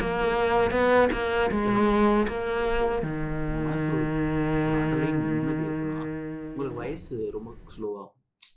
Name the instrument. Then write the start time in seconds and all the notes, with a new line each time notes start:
cello
0.00 A#3
0.70 B3
1.12 A#3
1.51 G#3
2.27 A#3
3.02 D#3